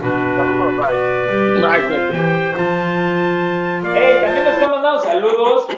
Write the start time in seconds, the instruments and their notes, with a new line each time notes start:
0.00 double bass B2, clarinet D4 F#4, trumpet B4
0.84 double bass B3, clarinet F#4 B4
0.90 trumpet D5
1.28 double bass G3, clarinet G4
1.69 double bass C4, clarinet C5, trumpet E5
1.90 clarinet F4, trumpet F5
2.11 double bass E3, clarinet G4, trumpet G5
2.54 double bass F3, clarinet F4, trumpet A5
3.82 double bass A#3, clarinet D5, trumpet F5
4.26 double bass F4, clarinet C5, trumpet A5
4.48 clarinet E4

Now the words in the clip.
Saludos, bye. Bye, cuete. Hey, también nos estamos dando saludos.